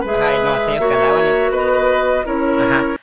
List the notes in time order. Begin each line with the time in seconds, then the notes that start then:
0.00 G#3 G#4 B4 E5
0.78 A#3 F#4 C#5
1.50 B3 B4 D#5
2.24 C#4 E4 A#4 C#5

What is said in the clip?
Ajá, y no, así ellos jalaban y... Ajá.